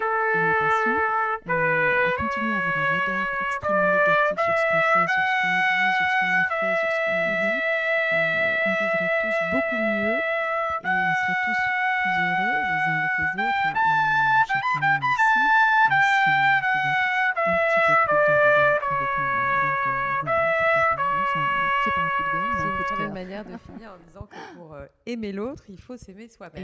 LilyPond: \new Staff \with { instrumentName = "trumpet" } { \time 4/4 \tempo 4 = 83 a'2 b'4 cis''4~ | cis''4 d''4 e''4 fis''4~ | fis''4 e''2.~ | e''2. fis''4~ |
fis''2~ fis''8 g''8 a''4 | g''16 b''16 g''16 b''16 a''4 g''4 fis''4 | e''4 d''4 cis''2 | e''4 cis''2. | }